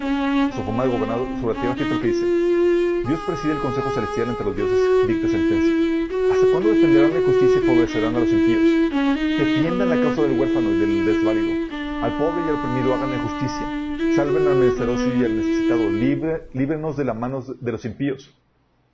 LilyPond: \new Staff \with { instrumentName = "viola" } { \time 4/4 \tempo 4 = 118 cis'4 c'2 cis'8 dis'8 | f'2 gis'2~ | gis'4 fis'4 e'2 | fis'4 e'4 fis'4 e'8 dis'8 |
e'4. cis'8 dis'4 b4 | e'2. d'4~ | d'2.~ d'8 e'8 | fis'4 b4 e'2 | }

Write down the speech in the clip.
su forma de gobernar sobre la tierra, fíjate lo que dice. Dios preside el consejo celestial entre los dioses, dicta sentencia. ¿Hasta cuándo defenderán la justicia y favorecerán a los impíos? Defiendan la causa del huérfano y del desválido. Al pobre y al oprimido hagan justicia. Salven al menesteroso y al necesitado. Líbrenos de las manos de los impíos.